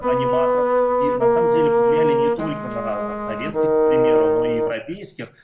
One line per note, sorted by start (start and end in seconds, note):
0.01 1.19 B3
1.19 2.36 A#3
2.37 3.52 G#3
3.52 4.70 D#3